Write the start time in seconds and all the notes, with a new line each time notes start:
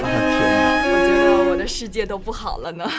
0.00 C4 D#5 G#5
0.06 D#4
0.81 C#4 F4 C#5